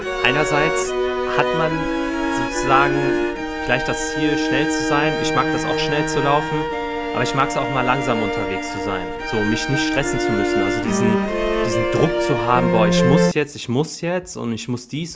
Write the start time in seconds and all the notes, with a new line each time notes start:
0.00 A#3 F#4 C#5 F#5
0.85 B3 B4 D#5
1.67 C#4 E4 G#5
2.11 A#4
2.50 D4 F4 B4
2.94 A#4
3.35 D#4 G5
5.02 D#3
6.69 A#3 D4 F5
9.19 D#4 G5
10.00 D4 F4 F5
10.83 G3 G4 D#5
11.25 A3 F4 C5
11.69 A#3 D5
12.10 A#4
12.54 F3 C5
12.96 A4